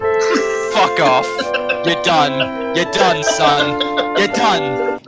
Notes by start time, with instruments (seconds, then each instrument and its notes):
0.00 tuba A3, trombone A4, horn C5, trumpet E5
0.35 trombone G4
0.70 trombone F4, trumpet F5
1.40 tuba B3, horn D5, trumpet G5
2.12 tuba C4, trombone E4, horn C5
2.54 horn A#4
2.84 tuba C#4, horn A4, trumpet A5
3.21 trumpet G5
3.57 tuba D4, trombone F4, trumpet F5
4.27 tuba B3, trombone D4, horn G4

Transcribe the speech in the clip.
Fuck off. You're done. You're done, son. You're done.